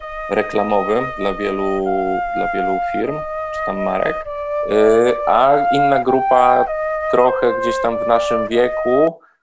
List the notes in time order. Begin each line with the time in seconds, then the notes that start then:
0.00 D#5
1.84 F5
3.03 D#5
4.24 D5
5.43 F5
6.06 G5
6.66 D#5
7.27 C5
7.88 D5
8.50 D#5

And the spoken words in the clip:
reklamowym dla wielu, dla wielu firm czy tam marek. Y, a inna grupa trochę gdzieś tam w naszym wieku,